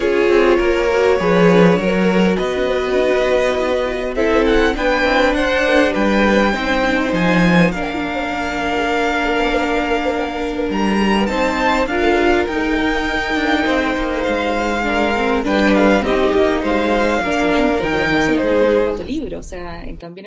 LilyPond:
<<
  \new Staff \with { instrumentName = "violin" } { \time 4/4 \tempo 4 = 101 cis''1 | dis''2. e''8 fis''8 | g''4 fis''4 g''2 | gis''4 f''2.~ |
f''2 ais''4 a''4 | f''4 g''2. | f''2 g''8 f''8 dis''4 | f''2 g''4 c''4 | }
  \new Staff \with { instrumentName = "violin" } { \time 4/4 gis'4 ais'4 b'4 ais'4 | b'2. a'4 | b'4 c''4 b'4 c''4~ | c''4 ais'2.~ |
ais'2. c''4 | ais'2. c''4~ | c''4 ais'4 b'4 g'4 | c''4 ais'2 gis'4 | }
  \new Staff \with { instrumentName = "viola" } { \time 4/4 f'4. fis'8 gis'4 fis'4~ | fis'2. e'4 | d'2. dis'4~ | dis'4 d'2.~ |
d'2. dis'4 | f'4 dis'2.~ | dis'4 d'8 c'8 d'4 dis'4~ | dis'4 d'4 dis'2 | }
  \new Staff \with { instrumentName = "cello" } { \time 4/4 cis'8 c'8 ais4 f4 fis4 | b2. c'4 | b8 c'8 d'4 g4 c'4 | f4 ais2.~ |
ais2 g4 c'4 | d'4 dis'4. d'8 c'8 ais8 | gis2 g4 c'8 ais8 | gis4 ais4 dis4 gis4 | }
>>